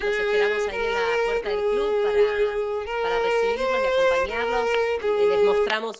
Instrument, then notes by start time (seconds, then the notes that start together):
violin
0.00 G#4
0.71 A#4
1.44 G#4
2.86 A#4
3.56 C5
4.28 A#4
5.01 G#4